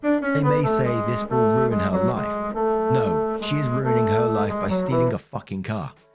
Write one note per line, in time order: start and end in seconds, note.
0.02 0.21 D4
0.21 0.42 C#4
0.43 0.63 B3
0.63 0.84 A3
0.84 1.26 G#3
1.30 1.70 A3
1.70 1.91 G#3
1.91 2.13 F#3
2.15 2.54 G#3
2.54 3.39 A3
3.40 3.82 G#3
3.83 4.46 A3
4.48 4.68 G#3
4.68 4.89 F#3
4.89 5.11 E3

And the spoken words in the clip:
They may say this will ruin her life. No, she is ruining her life by stealing a fucking car.